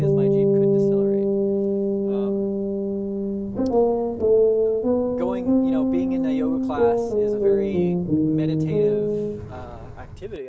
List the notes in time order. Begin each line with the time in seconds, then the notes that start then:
0.00 G3
3.57 C4
3.70 A#3
4.20 A3
4.83 B3
5.45 C4
6.77 A#3
7.09 G#3
7.40 G3
7.72 F3
8.07 D#3
8.70 G#3